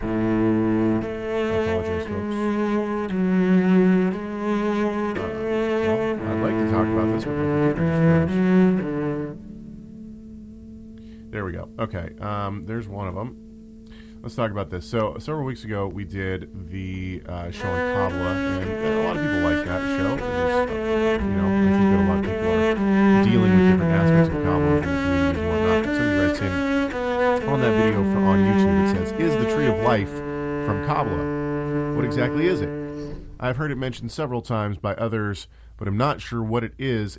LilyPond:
\new Staff \with { instrumentName = "cello" } { \time 4/4 \tempo 4 = 58 a,4 a4 gis4 fis4 | gis4 a4 a,4 d8 e8 | fis8 d8 a2.~ | a1~ |
a4 b8 cis'8 a8 d'8 cis'8 b8 | a8 g4 a8 g8 fis8 e8 d8 | cis'8 a8 d'8 cis'8 b8 a8 g4 | a4 d2. | }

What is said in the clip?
I apologize, folks. Um, well, I'd like to talk about this, but my computer just froze. There we go. Okay, um, there's one of them. Let's talk about this. So, several weeks ago, we did the uh, show on Kabbalah, and a lot of people liked that show. It was, uh, you know, I think that a lot of people are dealing with different aspects of Kabbalah within their communities and whatnot. Somebody writes in on that video for, on YouTube, it says, Is the tree of life from Kabbalah? What exactly is it? I've heard it mentioned several times by others, but I'm not sure what it is,